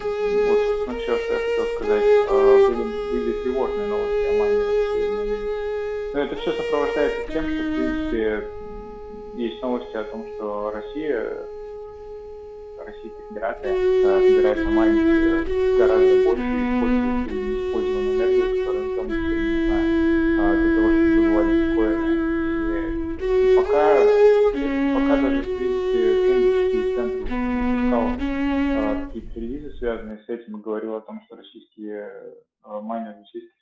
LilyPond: \new Staff \with { instrumentName = "viola" } { \time 4/4 \tempo 4 = 66 gis'4 ais'4 gis'8 g'8 gis'4~ | gis'2. ais'4 | dis'4 gis'2.~ | gis'2. fis'4 |
e'4 fis'4 b4 fis'4~ | fis'4 e'2.~ | e'4. fis'8 gis'4 cis'4 | fis'2 b4 cis'4 | }